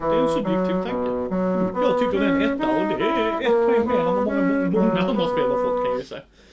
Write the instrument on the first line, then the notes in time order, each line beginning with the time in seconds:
bassoon
0.00 E3
0.43 F#3
0.86 B2
1.30 F#3
1.73 B3
2.13 C#4
2.58 D#4
2.99 E4
3.43 A#3
3.85 B3
4.26 C#4
4.74 F#3
5.13 B3